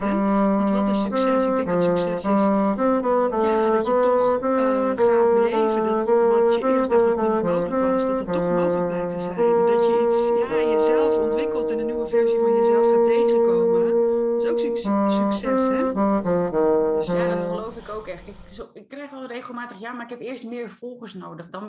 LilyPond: \new Staff \with { instrumentName = "bassoon" } { \time 4/4 \tempo 4 = 109 g2 c'4 f4 | g4 c'8 b8 a4 b4 | c'4 ais4 a4 ais4 | c'8 ais8 a8 f8 c'4 f4~ |
f4 ais2 dis4~ | dis2 ais2~ | ais2. g4 | c'4 g8 f8 dis4 f4 | }